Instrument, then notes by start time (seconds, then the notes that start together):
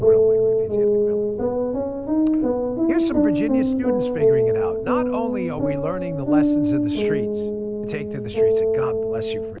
tuba
0.00 A3
0.68 G#3
1.39 B3
1.73 C#4
2.06 D#4
2.43 B3
2.77 E4
3.14 D4
3.48 C4
3.84 B3
4.18 A3
4.86 B3
5.58 C#4
6.26 D4
6.95 G#3
8.34 A3